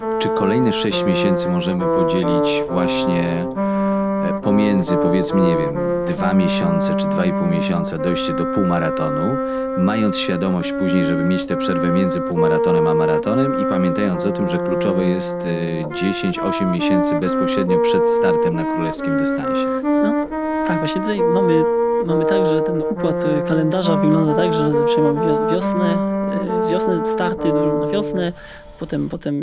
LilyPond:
\new Staff \with { instrumentName = "bassoon" } { \time 4/4 \tempo 4 = 68 a4 f4 e8 d8 c4 | g4 c8 d8 e8 f8 g4~ | g4 c'2. | cis'4 c'4 ais4 c'4 |
f2 f'8 e'8 d'8 c'8 | ais4 dis'8 cis'8 c'8 d'8 dis'4 | ais4 dis4 f4 g8 a8 | ais8 a8 g4 a4 d4 | }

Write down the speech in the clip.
Czy kolejne sześć miesięcy możemy podzielić właśnie pomiędzy powiedzmy, nie wiem, dwa miesiące czy dwa i pół miesiąca dojście do półmaratonu, mając świadomość później, żeby mieć tę przerwę między półmaratonem a maratonem i pamiętając o tym, że kluczowe jest y, 10-8 miesięcy bezpośrednio przed startem na królewskim dystansie. No tak, właśnie tutaj mamy, mamy tak, że ten układ y, kalendarza wygląda tak, że zazwyczaj mamy wios- wiosnę, wiosnę starty na wiosnę, potem, potem